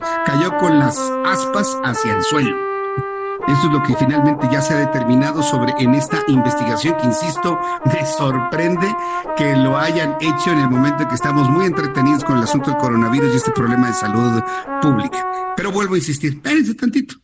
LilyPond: \new Staff \with { instrumentName = "trombone" } { \time 4/4 \tempo 4 = 123 e'4 d'4 c'2 | a'4 g'2 f'4 | dis'8 d'8 dis'2 d'4 | dis'8 gis'8 d'4 dis'4 f'4 |
dis'4 f'8 dis'8 f'4 dis'4~ | dis'4 f'4 e'4 f'4 | g'8 f'8 e'8 d'16 cis'16 d'8 f'8 ais'8 a'16 g'16 | fis'2 cis'4 fis'4 | }